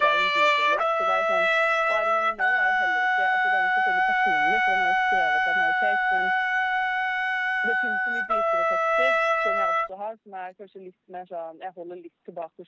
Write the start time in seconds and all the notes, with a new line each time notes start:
0.00 D5
0.78 E5
2.38 F#5
8.29 E5